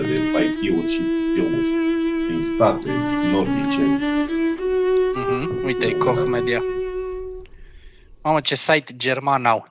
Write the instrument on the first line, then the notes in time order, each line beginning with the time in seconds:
viola
0.00 D#4
0.56 E4
2.86 D4
3.44 C#4
3.99 D4
4.28 E4
4.58 F#4
5.14 G4
5.41 F#4